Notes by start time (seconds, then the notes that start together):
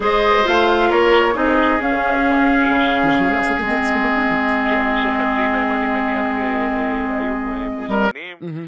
0.00 G#3 G#4 C5 D#5
0.43 A3 F4 F5
0.88 A#3 A#4 C#5
1.33 C4 D#4 G#4 D#5
1.79 C#4 F5
2.68 C#3
3.59 G#3 C4 D#5
7.88 G3 A#4